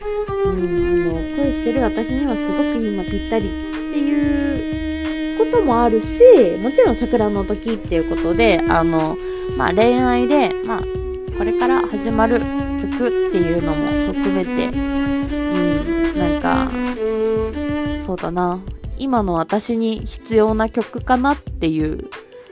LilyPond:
\new Staff \with { instrumentName = "viola" } { \time 4/4 \tempo 4 = 106 gis'8 g'8 f'4 dis'2 | d'4 dis'2.~ | dis'1~ | dis'2 e'2 |
fis'1 | f'4 cis'2 fis'8 e'8 | d'4 cis'8 b8 cis'4 d'4 | e'8 d'8 c'8 b8 a4 d'4 | }